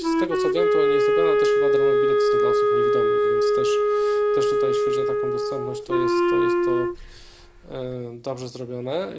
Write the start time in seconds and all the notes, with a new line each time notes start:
0.00 E4
0.28 F#4
0.53 G#4
5.88 F4